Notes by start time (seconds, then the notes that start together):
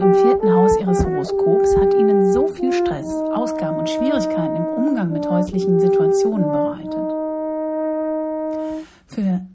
0.00 G4
0.40 A4
0.85 G4
1.04 F#4
1.27 G4
2.57 F4
2.95 D#4
5.09 D4
5.52 G4
6.34 D4
6.75 D#4